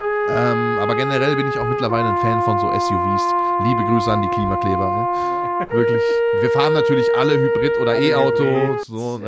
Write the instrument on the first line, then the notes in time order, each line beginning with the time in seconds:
trombone
0.00 G#4
1.88 F4
5.70 A#4
8.53 G#4